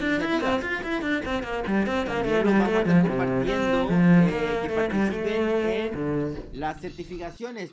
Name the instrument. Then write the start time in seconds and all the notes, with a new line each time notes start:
cello
0.00 D4
0.20 E4
0.40 C4
0.61 F4
0.83 E4
1.01 D4
1.24 C4
1.43 A#3
1.67 G3
1.86 C4
2.06 A#3
2.24 A3
2.45 G3
2.65 A3
2.85 F3
3.08 C3
3.47 C4
3.88 F3
4.29 A#3
4.69 A3
4.92 G3
5.11 A3
5.94 D3